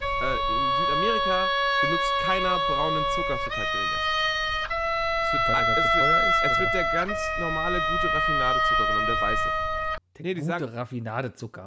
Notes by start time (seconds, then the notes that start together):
0.00 C#5
3.50 D#5
4.69 E5
7.07 D#5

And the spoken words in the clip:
äh, in Südamerika benutzt keiner braunen Zucker für Caipirinha. Es wird, Weil er da es zu wird, teuer ist, Es oder? wird der ganz normale, gute Raffinadezucker genommen, der weiße. Der Nee, die gute sagen- Raffinadezucker.